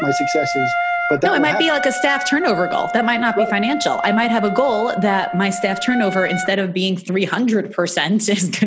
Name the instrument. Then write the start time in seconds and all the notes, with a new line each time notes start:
trumpet
0.00 F5
1.21 F#5
2.39 F5
5.88 F#5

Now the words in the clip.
my success is. But no, it might happen. be like a staff turnover goal. That might not right. be financial. I might have a goal that my staff turnover instead of being 300% is going